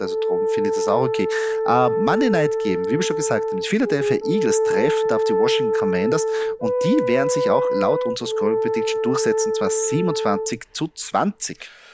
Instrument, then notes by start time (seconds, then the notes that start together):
horn
0.00 A4
3.81 G#4
4.20 A4
6.59 B4
8.20 A4